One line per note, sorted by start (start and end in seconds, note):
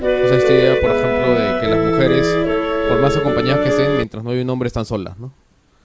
0.00 0.41 B3
0.00 0.82 F#4
0.00 1.63 B4
0.00 0.82 D5
0.42 0.82 A3
0.82 1.22 G#3
0.82 1.63 B3
0.82 2.05 E5
1.22 1.63 F#3
1.63 2.44 E3
1.63 3.23 E4
1.63 2.04 A4
2.04 2.44 G#4
2.04 2.45 D5
2.45 2.83 A3
2.45 3.65 A4
2.45 3.25 C#5
2.83 3.24 G#3
3.23 4.04 F#3
3.23 4.04 D4
3.23 4.04 D5
3.65 4.04 G#4